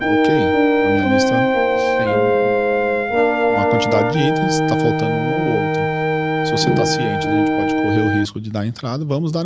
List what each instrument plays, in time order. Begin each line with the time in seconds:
0.00 tuba D#4, trombone D#4, horn A#4, trumpet G5
0.53 tuba D4
1.02 tuba C4, horn C5
1.54 tuba A#3
2.06 tuba G#3, trumpet F5
3.09 tuba A#3, trombone D4, horn A#4
4.12 tuba D#3, trombone D#4, trumpet G5
7.23 tuba D#4